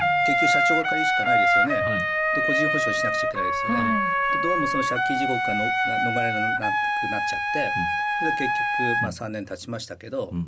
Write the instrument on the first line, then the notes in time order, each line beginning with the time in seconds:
trumpet
0.00 F5
0.83 F#5
1.25 F5
1.69 D#5
3.34 C#5
4.95 F#5
6.61 G#5